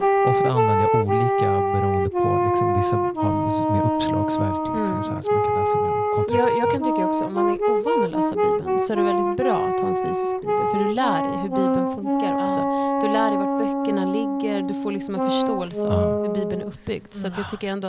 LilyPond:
\new Staff \with { instrumentName = "saxophone" } { \time 4/4 \tempo 4 = 115 g'4 a'4 g'2 | f'2 dis'2~ | dis'2 gis'2 | ais'4 dis'4 f'8 gis'8 ais'8 dis'8 |
gis'8 fis'8 f'4 fis'2 | gis'4 cis'4 c'4 cis'4~ | cis'1~ | cis'4 c'4 gis2 | }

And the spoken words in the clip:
ofta använder jag olika beroende på, liksom, vissa har mer uppslagsverk liksom, Mm. så här, som man kan läsa mer om kontext. Jag, jag kan tycka också, om man är ovan att läsa Bibeln, så är det väldigt bra att ha en fysisk bibel. För du lär dig hur Bibeln funkar också. Ja. Du lär dig vart böckerna ligger, du får liksom en förståelse av Ja. hur Bibeln är uppbyggd. Så att jag tycker ändå